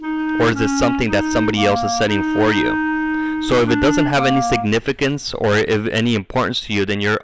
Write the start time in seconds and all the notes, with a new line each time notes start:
0.00 D#4
0.51 C#4
1.06 D#4
1.54 A#3
2.06 D#4
3.63 D4
4.15 A#3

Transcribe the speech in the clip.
Or is it something that somebody else is setting for you? So if it doesn't have any significance or if any importance to you, then you're